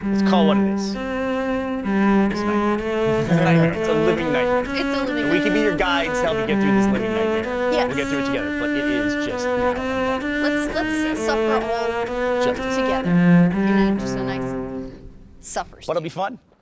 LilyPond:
\new Staff \with { instrumentName = "cello" } { \time 4/4 \tempo 4 = 129 g2 c'2 | g4 gis4 a4 e4 | a4 b4 cis'4 d'4~ | d'8 cis'8 b8 a8 g4 a4 |
b4 cis'4 d'2 | b4 c'4 d'4 dis'4 | a4 ais4 b4 c'4 | f4 g4 c2 | }